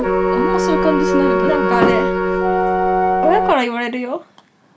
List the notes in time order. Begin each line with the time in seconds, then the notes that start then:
0.00 F#3 F#4 A#4 C#5
2.37 F#5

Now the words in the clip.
あんまそういう感じしないけど、ね、んなんかあれ。親から言われるよ。